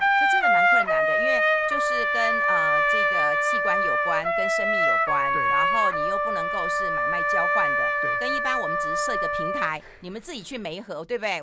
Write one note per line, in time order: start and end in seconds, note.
0.00 0.41 G5
0.41 0.84 F5
0.86 1.69 D#5
1.69 4.23 D5
4.24 5.06 E5
5.06 5.91 C#5
5.92 9.72 D5